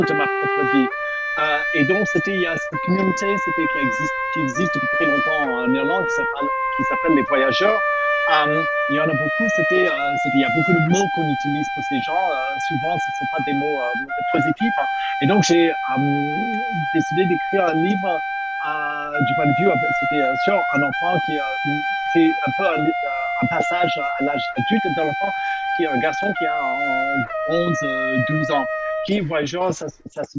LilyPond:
\new Staff \with { instrumentName = "trumpet" } { \time 4/4 \tempo 4 = 66 g'4 d''2 c''4~ | c''4 d''4 ais'4 c''4 | d''2 dis''4 f''4 | g''2.~ g''8 f''8 |
g''1~ | g''4 f''2 g''4~ | g''4 f''2 g''4~ | g''4 f''4 dis''2 | }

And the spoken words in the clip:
de ma propre vie. Euh, et donc, c'était, il y a cette communauté qui, existe, qui existe depuis très longtemps en Irlande qui s'appelle, qui s'appelle les voyageurs. Il y en a beaucoup, c'était, il y a beaucoup de mots qu'on utilise pour ces gens. Souvent, ce ne sont pas des mots positifs. Et donc, j'ai décidé d'écrire un livre du point de vue, c'était sur un enfant qui, c'est un peu un, passage à l'âge adulte de l'enfant, qui est un garçon qui a 11-12 ans qui voyageur, ça, se